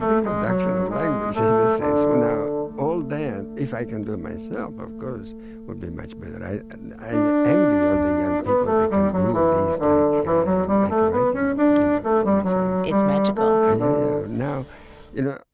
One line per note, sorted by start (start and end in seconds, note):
0.00 0.21 A3
0.24 0.46 G#3
0.46 0.89 F#3
0.89 1.34 G#3
1.34 1.78 A3
1.79 2.66 D3
2.66 7.10 A3
7.10 8.44 D4
8.45 8.65 B3
8.65 8.88 A3
8.90 9.12 G3
9.12 9.32 F#3
9.32 9.77 E3
9.79 10.23 D3
10.25 10.45 E3
10.45 10.67 F#3
10.67 10.89 G3
10.89 11.11 A3
11.11 11.33 B3
11.33 11.55 C#4
11.56 12.01 D4
12.03 12.24 A3
12.24 12.43 G3
12.43 12.88 F#3
12.89 13.34 G3
13.35 13.77 A3
13.77 14.22 D3